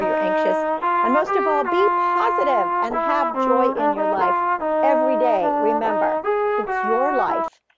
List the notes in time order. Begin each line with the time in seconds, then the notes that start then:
0.00 D#4
0.81 F4
1.27 G4
1.65 F4
2.92 E4
3.34 C4
3.77 D4
3.96 D#4
4.20 F4
4.59 D#4
5.41 D4
5.86 D#4
6.23 G#4
6.66 F#4
7.28 E4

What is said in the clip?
you're anxious. And most of all, be positive and have joy in your life every day. Remember, it's your life